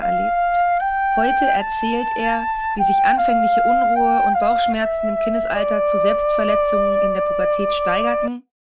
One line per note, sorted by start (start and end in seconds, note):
0.00 0.79 F5
0.79 1.58 G5
1.58 2.76 A5
2.78 3.17 G5
3.17 3.95 F5
3.95 4.34 G5
4.34 4.73 F5
4.77 5.54 E5
5.54 8.28 D5